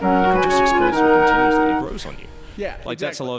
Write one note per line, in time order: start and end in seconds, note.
0.00 0.45 F#3
0.00 0.22 C#4
0.00 0.34 A#4
0.00 0.36 F#5
0.22 0.68 F#4
0.34 0.45 B4
0.34 0.94 G#5
0.45 0.90 C#3
0.45 0.80 C#5
0.69 0.91 F4
0.80 0.91 B4
0.90 1.83 D#3
0.90 1.84 D#4
0.90 1.84 A#4
0.90 1.87 F#5